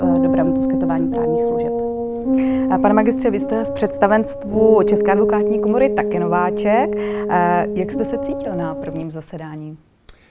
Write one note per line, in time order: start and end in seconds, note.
0.00 1.12 C4
1.12 2.24 A#3
2.24 3.37 C4
3.37 4.50 C#4
4.52 7.91 G#3
7.91 9.03 C#4